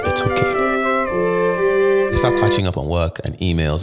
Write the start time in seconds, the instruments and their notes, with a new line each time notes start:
0.00 tuba B3, viola G4, saxophone D5, trumpet G5
0.29 trumpet F5
0.54 tuba C4, trumpet E5
0.83 saxophone C5
1.05 tuba F3, viola A4, trumpet D5
1.56 tuba G3, viola G4
2.09 viola F4, saxophone B4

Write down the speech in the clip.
It's okay. I start catching up on work and emails.